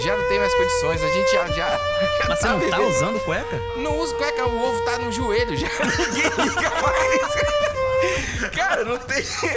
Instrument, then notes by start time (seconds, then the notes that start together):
violin
0.00 B4
0.97 C5
1.46 D5
2.46 C5
3.40 A#4
6.78 C5
7.25 D5
7.73 C5